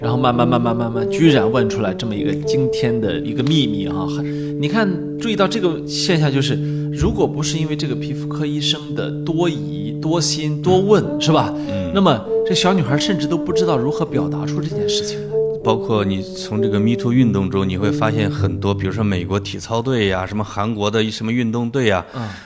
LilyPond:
\new Staff \with { instrumentName = "tuba" } { \time 4/4 \tempo 4 = 98 d8 e8 fis8 g8 a8 g8 fis8 d8 | a4 d2.~ | d1~ | d1~ |
d2 d'4 cis'4 | a4 d'4 a4 d4 | gis4 a8 g8 fis4 g4 | c4 d4 g,2 | }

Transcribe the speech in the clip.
然后慢慢慢慢慢慢，居然问出来这么一个惊天的一个秘密哈、还你看，注意到这个现象就是，如果不是因为这个皮肤科医生的多疑、多心、多问，是吧？嗯，那么这小女孩甚至都不知道如何表达出这件事情来。包括你从这个 Me Too 运动中，你会发现很多，比如说美国体操队呀，什么韩国的什么运动队呀，嗯，